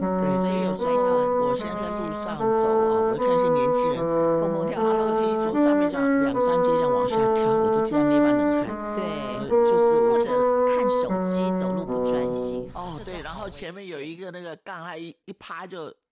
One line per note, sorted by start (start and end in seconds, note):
0.00 0.78 F#3
0.78 1.57 B3
1.58 2.37 G#3
2.38 3.16 A3
3.16 3.94 B3
3.94 4.73 E3
4.75 5.52 A3
5.52 5.91 D4
5.92 6.31 C#4
6.33 7.09 B3
7.09 7.88 A3
7.90 8.66 D4
8.66 9.45 G#3
9.49 10.26 A#3
10.26 11.05 B3
11.08 11.85 F#3
11.85 12.64 B2